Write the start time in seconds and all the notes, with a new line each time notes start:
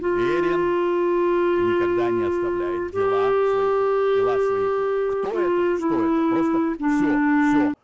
0.00 F4
2.92 G4
5.33 F4
5.78 E4
6.79 D4